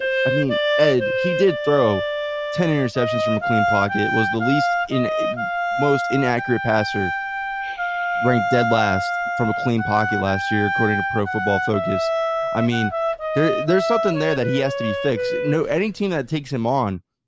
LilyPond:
\new Staff \with { instrumentName = "clarinet" } { \time 4/4 \tempo 4 = 123 c''4 d''4 c''4 d''4~ | d''2 dis''4 f''4 | g''4 f''4 dis''4 f''4~ | f''4 g''2. |
f''1 | fis''4 g''2 fis''4 | e''2 fis''8 e''8 dis''4 | e''4 cis''8 b'8 cis''4 b'4 | }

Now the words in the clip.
I mean, Ed, he did throw 10 interceptions from a clean pocket, was the least in most inaccurate passer, ranked dead last from a clean pocket last year, according to Pro Football Focus. I mean, there there's something there that he has to be fixed. No, any team that takes him on